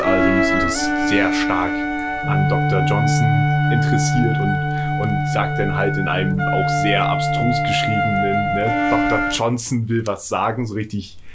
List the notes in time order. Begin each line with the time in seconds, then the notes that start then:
0.00 C#4 E4 A4 E5
0.74 D4 F#5
2.24 D3
6.38 F5
8.67 D4